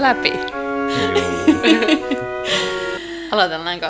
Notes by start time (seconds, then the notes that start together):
0.00 D4 F#4 B4 F#5
0.50 C#4 G#4 C#5 F5
1.48 A#3 F#4 F#5
1.98 B3 B4 D#5
2.50 F#3 A#4 C#5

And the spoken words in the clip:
läpi. Juu. Aloitellaanko